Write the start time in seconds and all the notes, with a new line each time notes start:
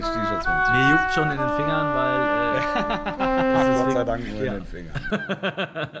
0.00 E4
0.44 F#4
1.36 D4
3.17 C4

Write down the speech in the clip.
T-Shirts machen wir zum Mir Schluss. juckt schon in den Fingern, weil. Äh, Gott sei Dank nur ja. in den Fingern.